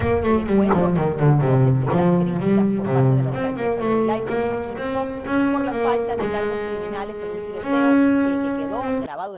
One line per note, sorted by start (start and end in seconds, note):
0.00 0.22 A#3
0.22 0.46 A3
0.46 0.70 G3
0.73 0.96 F3
0.96 1.19 D#3
1.19 1.40 D3
1.40 1.88 C3
1.92 2.39 F3
2.39 2.85 G3
2.85 3.33 C3
3.34 3.56 C4
3.56 3.80 A#3
3.80 4.27 A3
4.28 4.76 A#3
4.77 5.24 C4
5.26 5.71 C#4
5.71 6.19 A#3
6.20 7.63 G#3
7.63 8.81 C#4
8.81 9.05 C4